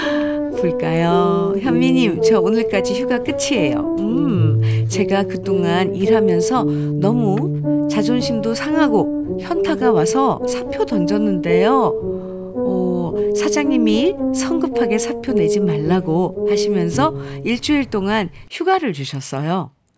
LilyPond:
\new Staff \with { instrumentName = "tuba" } { \time 4/4 \tempo 4 = 110 d'4 b4 g4 e4 | a4 b4 cis'8 d'8 e'8 e8 | a,4 fis4 g4 a4 | d2 d'4 cis'4 |
d'4 fis8 g8 a4 b8 cis'8 | d'4 a4 fis4 b4 | gis4 dis'8 cis'8 c'4 ais4 | gis4 fis4 gis4 cis4 | }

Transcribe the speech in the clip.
볼까요? 현미님, 저 오늘까지 휴가 끝이에요. 음, 제가 그동안 일하면서 너무 자존심도 상하고 현타가 와서 사표 던졌는데요. 오, 사장님이 성급하게 사표 내지 말라고 하시면서 일주일 동안 휴가를 주셨어요.